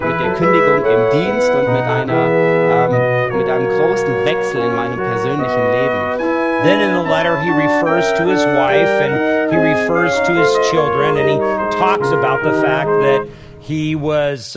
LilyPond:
<<
  \new Staff \with { instrumentName = "trumpet" } { \time 4/4 \tempo 4 = 145 b'4 e''4 fis''2~ | fis''4 e''2 dis''4 | cis''1~ | cis''4 dis''2 gis''4~ |
gis''4 a''2 g''4 | fis''4 g''4 fis''4 gis''4 | f''4. dis''8 cis''4 dis''8 cis''8 | c''4 ais'2 c''4 | }
  \new Staff \with { instrumentName = "horn" } { \time 4/4 gis'8 a'8 b'4 cis''4 b'4~ | b'8 a'8 gis'2 fis'4~ | fis'1 | ais'4 b'2.~ |
b'4 cis''4 d''4 e''4 | d''2 dis''2 | cis''4 c''4 ais'2 | gis'2 g'4 gis'4 | }
  \new Staff \with { instrumentName = "trombone" } { \time 4/4 e'1 | dis'4 b2. | ais2. cis'4 | fis'2. e'4~ |
e'2 fis'4 ais'4 | a'4 ais'2 gis'4~ | gis'8 dis'8 f'2 dis'4~ | dis'4 f'4 dis'2 | }
  \new Staff \with { instrumentName = "tuba" } { \time 4/4 e8 fis8 gis4 a4 b4 | b,4 e2 b,4 | fis2. ais4 | fis4 b2 e'4 |
d'4 cis'4 d'4 cis'4 | d'4 g4 dis'4 c'4 | cis'4 a4 ais8 gis8 g4 | gis4 cis4 dis4 gis4 | }
>>